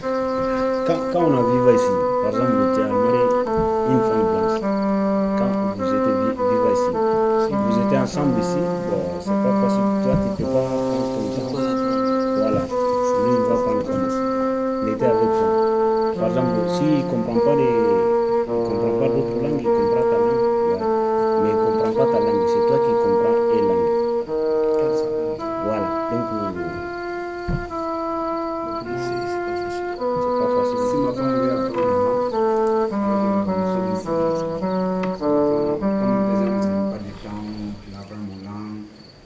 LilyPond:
\new Staff \with { instrumentName = "bassoon" } { \time 4/4 \tempo 4 = 52 c'4 b4 c'8 b8 a4 | g4 c'8 b8 a8 g8 f4 | g4 c4 c'4 b4 | c'4 a4 f4 ais4 |
ais,4 ais4 a4 ais4~ | ais4 dis4 e'4 f'4 | e'4 f'4 b4 c'8 b8 | a8 g8 fis8 e8 fis8 d8 g4 | }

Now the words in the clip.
Quand, quand on a vivant ici, par exemple, tu as marié une femme blanche, quand vous étiez vi- vivant ici, vous étiez ensemble ici, bon, c'est pas possible. Toi, tu ne peux pas prendre ton peux temps. pas la prendre. Voilà. Lui, il va prendre comment Il était avec toi. Par exemple, s'il ne comprend pas les. Il comprend pas d'autres langues, il comprend ta langue. Ouais. Mais il ne comprend pas ta langue. C'est toi qui comprends et langue. Elle, sa langue. Voilà. Donc, euh, Bah, pour moi, C'est c'est pas facile. c'est pas facile. si ma femme veut apprendre ma langue, Alors que nous sommes ici, moi, c'est- ça va prendre, comme exemple, je n'ai pas de temps pour apprendre mon langue.